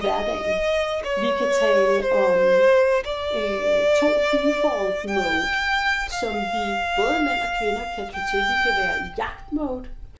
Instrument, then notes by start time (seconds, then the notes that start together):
violin
0.00 D#5
1.04 C#5
2.01 C5
3.04 D5
5.07 G5
6.11 F5
8.12 G5